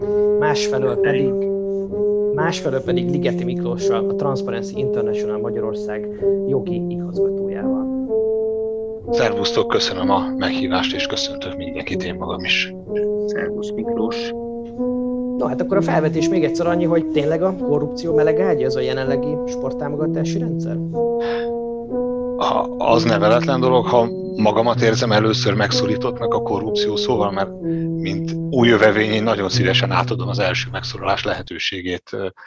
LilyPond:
\new Staff \with { instrumentName = "tuba" } { \time 4/4 \tempo 4 = 63 gis4 g4 gis8 fis8 f4 | g4 gis4. g8 f8 g8 | c'8 a4 ais4 c'4 cis'8~ | cis'8 fis4 gis4 ais4 b8~ |
b8 e8 e'8 dis'8 cis'8 b8 a4 | b4 e4 ais4 b4 | e4 fis4 b,4 b8 ais8 | gis8 fis8 e4 fis4 b,4 | }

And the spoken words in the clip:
Másfelől pedig, másfelől pedig Ligeti Miklóssal, a Transparency International Magyarország jogi igazgatójával. Szervusztok, köszönöm a meghívást, és köszöntök mindenkit én magam is. Szervusz Miklós. No, hát akkor a felvetés még egyszer annyi, hogy tényleg a korrupció meleg ágya ez a jelenlegi sporttámogatási rendszer? Az neveletlen dolog, ha magamat érzem először megszorítottnak a korrupció szóval, mert mint új jövevény, én nagyon szívesen átadom az első megszólalás lehetőségét